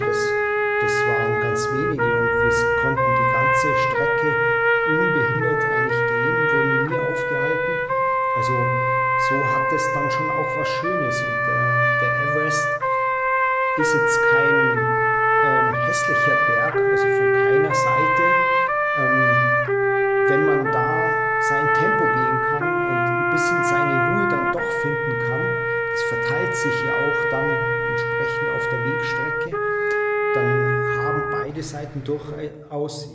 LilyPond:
\new Staff \with { instrumentName = "trumpet" } { \time 4/4 \tempo 4 = 61 gis'2 ais'4 c''4 | ais'4. a'8 ais'4 b'4 | c''2. d''4~ | d''4 c''4 ais'4 a'4 |
d''4 g'4 c''4 d''4 | g'4 a'2 f'4~ | f'4 ais'2.~ | ais'2 gis'2 | }